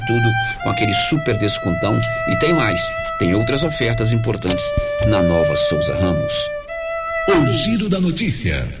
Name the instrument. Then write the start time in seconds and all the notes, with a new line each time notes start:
violin
0.00 G5
0.59 F5
1.15 E5
4.47 D5
6.67 E5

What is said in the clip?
tudo com aquele super descontão. E tem mais, tem outras ofertas importantes na nova Souza Ramos. O giro da notícia.